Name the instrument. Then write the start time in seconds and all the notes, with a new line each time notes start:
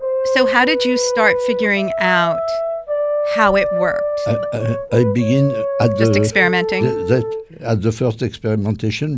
horn
0.00 C5
0.57 B4
1.75 E5
2.87 D5
4.58 C#5
4.90 B4
5.18 C#5
6.32 A4